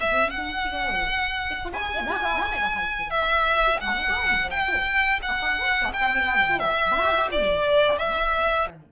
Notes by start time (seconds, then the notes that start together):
0.00 E5
0.29 F#5
1.73 G#5
3.10 E5
3.80 F#5
4.50 G5
5.22 F#5
5.93 G5
6.59 E5
7.31 D5
7.98 E5